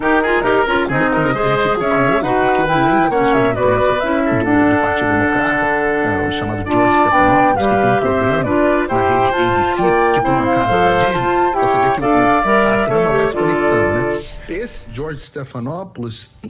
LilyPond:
<<
  \new Staff \with { instrumentName = "flute" } { \time 4/4 \tempo 4 = 135 ais'2 dis''2 | e''4 fis''4 g''4 fis''8 e''8 | d''4 e''4 fis''2~ | fis''2. a''4 |
g''4 f''4 e''4 d''4 | g''4 a''4 g''4. f''8~ | f''4 a''4 g''4 f''4 | e''2 d''2 | }
  \new Staff \with { instrumentName = "oboe" } { \time 4/4 g'8 gis'8 ais'4 gis'8 ais'8 c''4 | cis''4 b'2 cis''4 | b'4. a'2~ a'8~ | a'2. d''4~ |
d''4 b'4 c''4 b'4 | c''2 d''4 c''4~ | c''2 cis''4 d''4~ | d''4 cis''4 a'2 | }
  \new Staff \with { instrumentName = "clarinet" } { \time 4/4 dis'8 f'8 g'8 f'8 dis'4 gis'4~ | gis'4 fis'4 e'4 cis'4 | fis'4 e'4 d'2~ | d'2. f'4 |
d'4 g'2 f'4 | g'4 f'2 e'4 | a'4 f'4 g'4 a'4 | ais'4 a'8 g'8 f'2 | }
  \new Staff \with { instrumentName = "bassoon" } { \time 4/4 dis4 dis'8 cis'8 c'4 gis4 | cis'4 dis'4 e'4 ais4 | b4 cis'4 d'2 | d2. d'4 |
b4 g4 c'4 d'4 | e'4 f'4 ais4 c'4 | f4 f'4 e'4 d'4 | g4 a4 d2 | }
>>